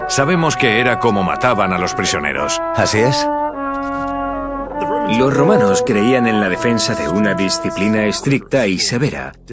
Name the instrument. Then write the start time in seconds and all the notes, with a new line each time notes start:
trombone
0.00 F#4
2.36 E4
2.94 D4
3.52 C#4
4.71 D4
5.30 B3
5.90 F#4
6.46 E4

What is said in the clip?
Sabemos que era como mataban a los prisioneros. Así es. Los romanos creían en la defensa de una disciplina estricta y severa.